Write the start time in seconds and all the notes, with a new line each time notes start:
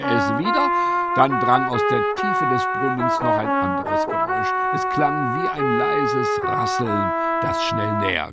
0.02 C#4
0.44 F4
1.30 F#4
1.73 G#4
2.16 F#4
2.99 E4
3.20 D#4
3.42 C#4
3.86 D#4
4.10 E4
4.28 F#4
5.58 G#4
6.42 F#4
6.85 E4